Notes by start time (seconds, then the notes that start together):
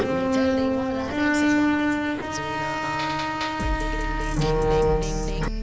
0.00 C4
1.10 D4
2.20 D#4
4.37 D#3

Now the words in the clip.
Me tell the wall of them say drama free. We not on. ding ding ding ding ding ding